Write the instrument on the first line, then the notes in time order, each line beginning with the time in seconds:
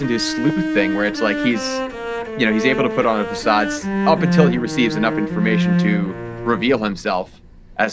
cello
0.00 D#4
1.14 D4
1.52 C4
1.90 A#3
2.25 A3
3.03 A#3
3.42 D4
3.82 G3
4.16 F3
4.55 D#3
5.29 F3
6.06 A#2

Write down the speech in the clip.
into his sleuth thing where it's like he's, you know, he's able to put on a facade up until he receives enough information to reveal himself as